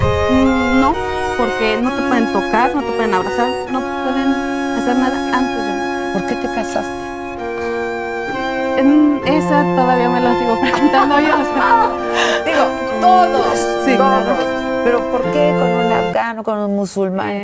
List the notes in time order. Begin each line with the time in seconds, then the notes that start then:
0.00 G#3 G#4 C5 D#5
0.45 F5
0.91 D#4 F#4 A#4 F#5
1.39 C5
1.82 C#4 F4 C#5 G#5
2.56 B3
2.76 A#3 F#4 A#5
3.23 B3
3.66 C#4 F4 G#5
7.37 A#3 G5
8.30 C4 E4 C5
9.22 F3 F4 A5
10.16 F4
10.61 E4
11.08 D4 D5
11.56 C4
11.97 A#3 G5
12.45 C4 E4 C5
12.90 A3 F4
13.38 A#3 D5
13.84 G3
14.30 C4 E4 C5
15.21 F3 A4 F5